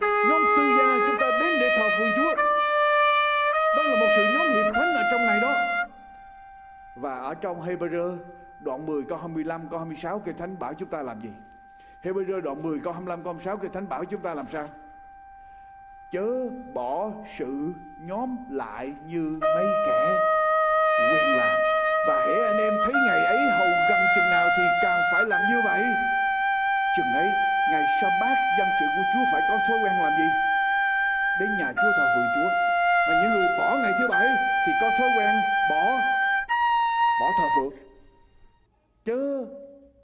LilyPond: \new Staff \with { instrumentName = "trumpet" } { \time 4/4 \tempo 4 = 51 gis'4 dis''4 d''4 dis''4 | f''4 g''2.~ | g''1~ | g''1~ |
g''8 dis''2. f''8~ | f''4. g''2~ g''8~ | g''2. f''4~ | f''4 g''2 ais''4 | }